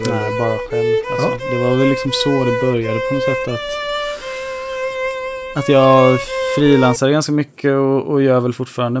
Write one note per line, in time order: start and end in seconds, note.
0.00 0.68 B4
0.70 1.03 A4
1.03 1.38 B4
1.38 2.06 C5
2.06 2.76 B4
2.82 3.47 C5
3.47 4.17 D5
4.20 5.56 C5
5.56 6.25 C#5
6.26 6.61 C5
6.63 6.96 A#4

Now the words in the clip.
Nej, Eller? bara själv. Alltså, Ja. Det var väl liksom så det började på något sätt. att att jag frilansar ganska mycket och, och gör väl fortfarande.